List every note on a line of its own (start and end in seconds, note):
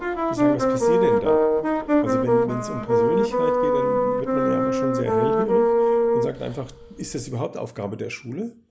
0.00 0.15 F4
0.15 0.36 E4
0.36 0.57 D4
0.58 0.79 C4
0.79 1.21 A#3
1.23 1.62 D#3
1.62 1.83 D#4
1.87 2.05 D4
2.05 2.25 C4
2.26 2.46 A#3
2.46 2.87 G#3
2.87 3.28 A#3
3.29 4.23 B3
4.24 5.05 C4
5.05 5.46 A3
5.47 6.30 A#3